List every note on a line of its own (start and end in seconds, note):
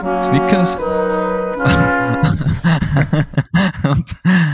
0.00 0.77 F#3
0.00 0.79 A#3
0.00 0.80 C#4
0.00 0.77 F#4
0.77 1.55 D#3
0.77 1.55 F#3
0.77 1.57 D#4
0.77 2.33 B4
1.55 2.34 C#3
1.55 2.32 C#4
1.55 2.35 F4